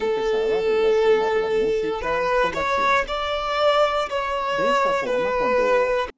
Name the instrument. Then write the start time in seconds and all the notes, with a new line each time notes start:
violin
0.00 A4
2.01 B4
2.54 C#5
3.07 D5
4.09 C#5
5.06 B4